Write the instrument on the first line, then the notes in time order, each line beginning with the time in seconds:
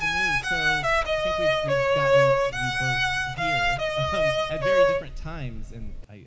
violin
0.00 G#5
0.43 F#5
0.83 E5
1.05 D#5
1.68 C#5
2.52 F#5
3.37 F5
3.78 D#5
4.61 C#5